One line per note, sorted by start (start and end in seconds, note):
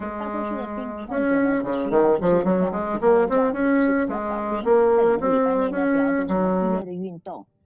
0.00 1.06 G#3
1.10 1.63 C#4
1.63 1.90 C#3
1.90 2.17 D#3
2.21 2.43 F3
2.43 2.71 F#3
2.71 2.99 G#3
3.00 3.28 A#3
3.29 3.53 C4
3.53 4.07 C#4
4.08 4.63 G#3
4.64 5.19 A#3
5.20 5.70 C4
5.70 6.25 C#4
6.28 6.82 F#3